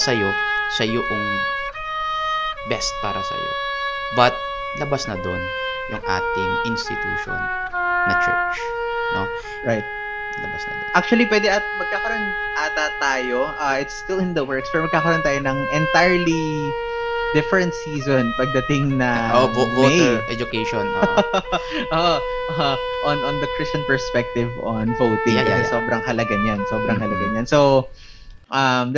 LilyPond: \new Staff \with { instrumentName = "oboe" } { \time 4/4 \tempo 4 = 70 gis'4 cis''4 dis''4 cis''4~ | cis''2 c''4 ais'4 | gis'8 fis'8 f'4 ais'4 gis'4~ | gis'1~ |
gis'4 cis''4 c''4 ais'4~ | ais'4 dis''4 cis''2 | ais'4 b'2.~ | b'4 a'4. d''8 b'8 cis''8 | }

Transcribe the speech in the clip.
sa'yo, siya yung best para sa'yo. But, labas na doon yung ating institution na church. No? Right. Labas na doon. Actually, pwede at magkakaroon ata tayo, uh, it's still in the works, pero magkakaroon tayo ng entirely different season pagdating na oh, vo- voter May. education. Oo. uh, uh, on on the Christian perspective on voting Yeah, yeah, kasi yeah. sobrang halaga niyan, sobrang Mhm. halaga niyan. So um